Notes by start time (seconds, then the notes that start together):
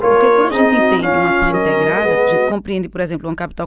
0.00 A#3 F4 A#4 C#5
0.48 C4 D#4 G#4 D#5
0.77 F#4
1.00 C#4 F4 F5
1.49 F#3 A#4 D#5
1.91 A#3
2.01 G#3 B3 G#4
2.31 F#4